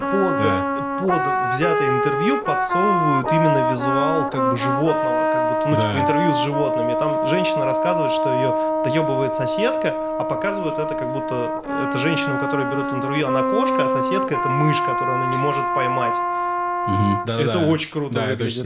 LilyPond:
\new Staff \with { instrumentName = "trombone" } { \time 4/4 \tempo 4 = 111 cis'2 fis'4 gis'4~ | gis'8 fis'8 f'4 dis'4 cis'4 | c'8 cis'8 dis'2 d'4 | dis'1~ |
dis'1~ | dis'4. cis'2~ cis'8~ | cis'8 c'2 f'4.~ | f'1 | }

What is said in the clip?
под, Да. под взятое интервью подсовывают именно визуал как бы животного, как будто, ну, Да. типа интервью с животными. Там женщина рассказывает, что ее доебывает соседка, а показывают это как будто это женщина, у которой берут интервью, она кошка, а соседка это мышь, которую она не может поймать. Мгм. Да-да-да. это очень круто Да, это выглядит.